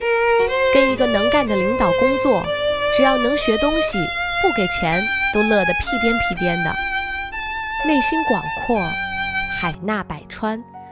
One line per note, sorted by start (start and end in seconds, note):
0.00 0.47 A#4
0.47 0.96 C5
0.98 1.46 D5
1.47 2.43 C5
2.43 3.41 D5
3.41 3.89 D#5
3.92 4.89 F5
4.91 5.34 G5
5.34 5.82 G#5
5.86 6.34 F5
6.36 7.31 G5
7.31 8.75 A5
8.75 9.72 G5